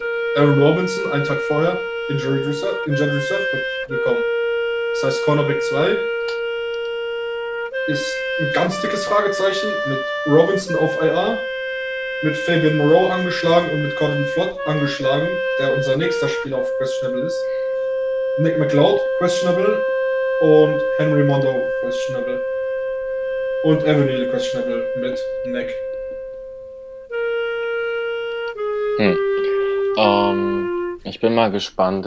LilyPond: \new Staff \with { instrumentName = "clarinet" } { \time 4/4 \tempo 4 = 62 ais'2. c''4 | ais'1 | c''4 d''2 c''4~ | c''2. cis''8 c''8~ |
c''8 ais'8 c''2.~ | c''1~ | c''1 | ais'4. gis'8 g'4 f'4 | }